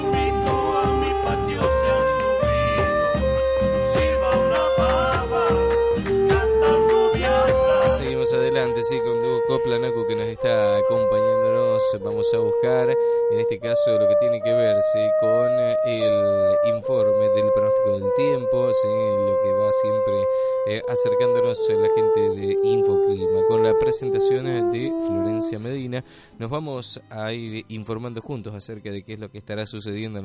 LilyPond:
\new Staff \with { instrumentName = "horn" } { \time 4/4 \tempo 4 = 75 g'2 c''4 d''4 | c''2~ c''8 ais'4 g'8 | a'4 c''4 ais'2~ | ais'4 c''2 ais'4~ |
ais'4 d''4 dis''2 | d''4 c''4. b'8 c''4~ | c''2 b'4 a'4 | g'4 a'4 g'8 f'8 e'4 | }